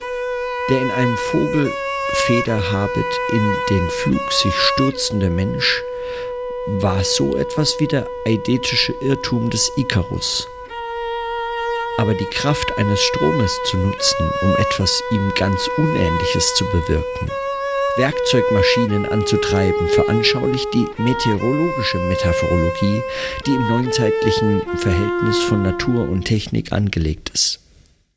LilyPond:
\new Staff \with { instrumentName = "violin" } { \time 4/4 \tempo 4 = 73 b'2 cis''4 b'4~ | b'4 cis''4 b'2~ | b'1~ | b'4 ais'2 b'4~ |
b'4 cis''4 b'2~ | b'4 cis''4 b'4 gis'4~ | gis'4. ais'8 c''2~ | c''8 ais'8 a'4 f'2 | }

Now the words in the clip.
Der in einem Vogelfederhabit in den Flug sich stürzende Mensch war so etwas wie der eidetische Irrtum des Ikarus. Aber die Kraft eines Stromes zu nutzen, um etwas ihm ganz Unähnliches zu bewirken, Werkzeugmaschinen anzutreiben, veranschaulicht die meteorologische Metaphorologie, die im neuzeitlichen Verhältnis von Natur und Technik angelegt ist.